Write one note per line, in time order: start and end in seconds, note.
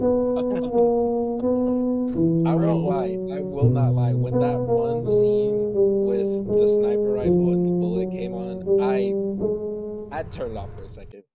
0.00 0.72 B3
0.72 1.41 A#3
1.41 2.14 B3
2.15 2.84 E3
2.84 3.57 F#3
3.61 4.31 B2
4.31 4.67 B3
4.67 5.03 A#3
5.04 5.73 G#3
5.73 6.45 G3
6.47 7.19 G#3
7.24 7.93 F3
7.93 8.65 F#3
8.65 9.38 G3
9.39 10.11 G#3